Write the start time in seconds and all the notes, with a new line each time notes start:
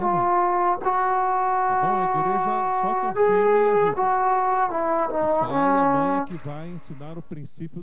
0.00 F4
0.84 F#4
3.15 G#4
3.96 F#4
4.70 E4
5.09 D#4
5.49 C#4